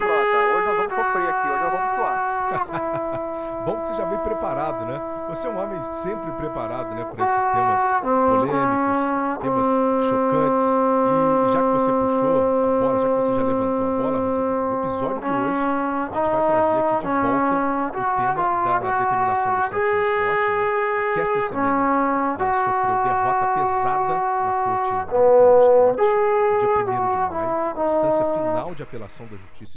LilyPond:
\new Staff \with { instrumentName = "trombone" } { \time 4/4 \tempo 4 = 67 gis'4 fis'2 e'4~ | e'1 | fis'4 c'8 cis'4 c'4.~ | c'1~ |
c'4 cis'4 dis'4 cis'4 | fis'8 f'8 fis'4 gis'2 | cis'4 fis'2. | b4 gis'4 fis'8 e'8 dis'4 | }